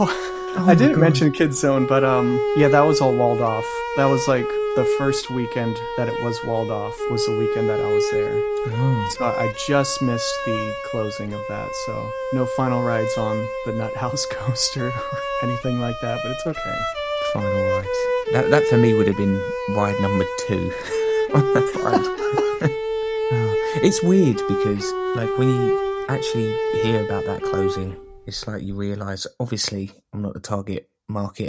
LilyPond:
\new Staff \with { instrumentName = "violin" } { \time 4/4 \tempo 4 = 69 fis'2 gis'2 | ais'4 gis'4 ais'2 | gis'2 ais'8 c''8 cis''4~ | cis''4 c''2.~ |
c''4 cis''4 dis''4 e''8 d''8 | c''8 b'8 a'4 b'2 | a'8 g'8 fis'8 gis'8 a'2 | g'8 fis'8 g'4 a'4. g'8 | }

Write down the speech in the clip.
No, Oh I didn't God. mention Kids Zone, but um, yeah, that was all walled off. That was like the first weekend that it was walled off was the weekend that I was there. Oh, So I just missed the closing of that. So no final rides on the Nut House coaster or anything like that, but it's okay. final ride. That that for me would have been ride number two on that ride. Oh, it's weird because like when you actually hear about that closing, it's like you realise obviously I'm not the target market